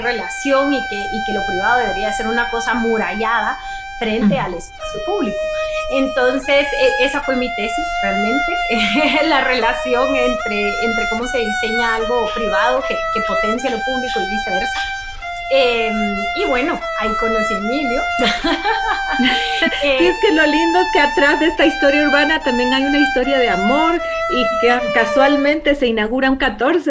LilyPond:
\new Staff \with { instrumentName = "violin" } { \time 4/4 \tempo 4 = 75 g''1~ | g''2 dis''2 | gis''4 f''2. | dis''4 f''4 fis''4 dis''4 |
e''4 g''2 f''4~ | f''4 e''4 f''4 g''4~ | g''4 a''2 g''4 | a''8 g''8 f''4 e''4 d''4 | }